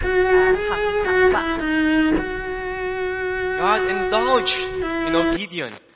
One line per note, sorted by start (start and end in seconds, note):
0.03 0.54 F#4
0.54 1.05 G#4
1.05 1.31 F#4
1.34 1.59 E4
1.59 2.13 D#4
2.17 4.82 F#4
4.82 5.35 E4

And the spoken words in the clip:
啊韩韩肉。God indulged, you know, Gideon.